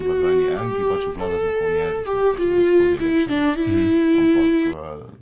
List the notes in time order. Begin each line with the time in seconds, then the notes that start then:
0.00 F#4
0.56 G4
1.19 A4
2.05 G4
2.38 F4
2.99 E4
3.28 D4
3.56 E4